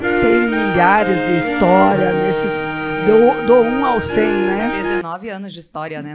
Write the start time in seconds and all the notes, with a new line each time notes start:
0.00 D4 F4 A#4 F5
0.47 D#4 G5
0.73 D4
0.96 G#3 D#4 C5 F5
1.43 A#3 D4 A#4
1.93 D#3 D#4 G5
3.61 D#4
4.07 D4 F4 G#5
4.58 D#4 G5
4.82 F4 G#5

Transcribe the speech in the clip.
tem milhares de história nesses do, do 1 ao 100, né? 19 anos de história, né?